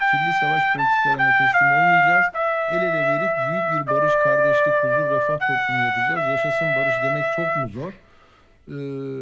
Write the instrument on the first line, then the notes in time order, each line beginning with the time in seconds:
trumpet
0.00 G5
0.78 A5
1.18 G5
1.53 F5
2.34 E5
3.86 D5
5.40 F#5
6.16 E5